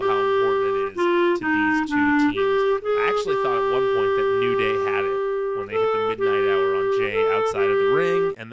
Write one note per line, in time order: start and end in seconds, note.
0.00 0.92 G4
0.95 1.39 F4
1.39 1.86 D#4
1.87 2.33 D4
2.33 2.79 G4
2.81 3.24 G#4
3.24 5.68 G4
5.70 6.16 A4
6.18 7.10 G4
7.10 7.54 A4
7.54 8.34 G4